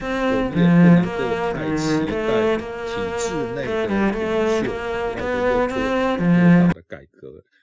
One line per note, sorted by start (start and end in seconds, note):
0.00 0.52 C4
0.54 1.03 F3
1.03 1.55 A#3
1.56 2.07 D#3
2.10 2.59 A3
2.59 3.63 A#3
3.65 3.88 A3
3.88 4.13 G3
4.13 4.64 A3
4.66 5.17 A#3
5.19 5.69 B3
5.69 6.18 C4
6.18 6.70 F3